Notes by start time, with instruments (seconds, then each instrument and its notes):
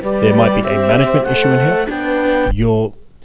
0.00 cello G3, viola G4, horn B4, clarinet D5
0.63 cello C4, horn C5, clarinet E5
1.24 cello A3, viola A4, clarinet F#5
1.87 cello B3, viola D4, horn B4, clarinet G5